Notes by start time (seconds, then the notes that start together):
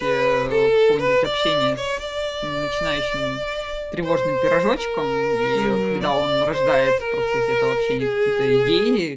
0.00 B4
0.50 A4
0.99 B4
1.24 D5
1.77 C#5
2.00 D5
4.02 C5
4.76 A#4
6.00 D5
6.53 C5
6.99 A#4
7.99 G#4